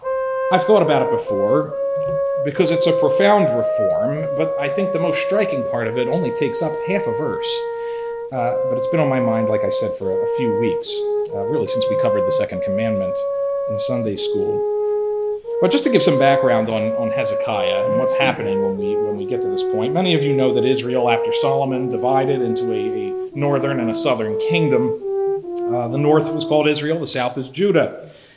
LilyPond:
\new Staff \with { instrumentName = "horn" } { \time 4/4 \tempo 4 = 72 c''4 ais'8 c''8 cis''4 c''4 | dis''4 cis''2 ais'4~ | ais'2 c''2 | ais'4 gis'8 ais'8 c''4 cis''4~ |
cis''4 gis'4. ais'8 c''4 | cis''4 c''4 ais'8 gis'8 fis'4 | gis'4 ais'4 fis'2 | e'4 a'4 g'8 f'8 e'4 | }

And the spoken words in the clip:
I've thought about it before because it's a profound reform, but I think the most striking part of it only takes up half a verse. Uh, but it's been on my mind, like I said, for a, a few weeks, uh, really since we covered the second commandment in Sunday school. But just to give some background on, on Hezekiah and what's happening when we, when we get to this point, many of you know that Israel, after Solomon, divided into a, a northern and a southern kingdom. Uh, the north was called Israel, the south is Judah.